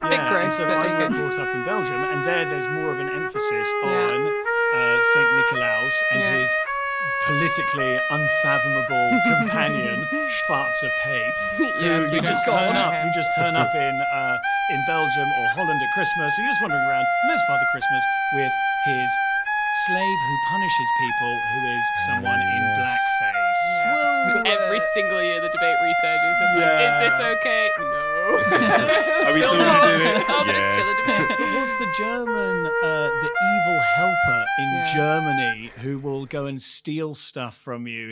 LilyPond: \new Staff \with { instrumentName = "trumpet" } { \time 4/4 \tempo 4 = 54 dis'4 fis'2 gis'4 | ais'4 dis''4 cis''4 dis''4 | f''8 dis''2~ dis''8 f''4~ | f''4 g''4 gis''4 f''4 |
g''4. gis''8 ais''4 gis''4 | g''4 f''4 dis''4 f''4~ | f''8 dis''8 d''4 dis''8 d''8 c''4~ | c''4 ais'4 f''4 g''4 | }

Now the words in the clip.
Yeah, Bit and gross, so but I there was brought up in Belgium, and there there's more of an emphasis Yeah. on uh, Saint Nicolaus and Yeah. his politically unfathomable companion Zwarte Piet. Yes, who you just turn him. up. You just turn up in uh, in Belgium or Holland at Christmas. You're just wandering around, and there's Father Christmas with his slave who punishes people who is someone in yes. blackface. Yeah. Whoa. But every single year, the debate resurges of Yeah. like, is this okay? No. Are we still going to do it? Oh, but it's still a debate. But what's the German, uh, the evil helper in Yeah. Germany who will go and steal stuff from you?